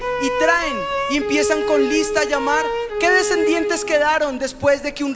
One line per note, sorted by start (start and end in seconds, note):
0.00 0.58 B4
0.59 1.17 C#5
1.18 2.31 G#4
2.31 2.88 A#4
2.88 4.04 G#4